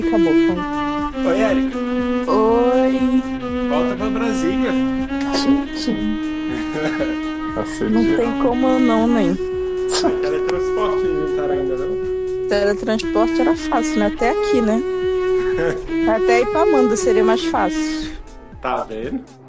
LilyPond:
\new Staff \with { instrumentName = "viola" } { \time 4/4 \tempo 4 = 106 e'4 d'4 c'4 b4 | c'2 b4 c'4~ | c'4 cis'4 dis'2~ | dis'2 e'8 cis'8 dis'4 |
cis'8 fis'2.~ fis'8~ | fis'2. e'4 | dis'4 gis'4 fis'2 | e'8 fis'8 gis'4 fis'8. e'16 dis'4 | }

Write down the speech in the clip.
acabou, cai. Oi, Érica. Oi. Volta pra Brasília. Não assediar. tem como não, nem. Teletransporte não inventaram ainda, não? Teletransporte era fácil, né? Até aqui, né? Até ir pra Amanda seria mais fácil. Tá vendo?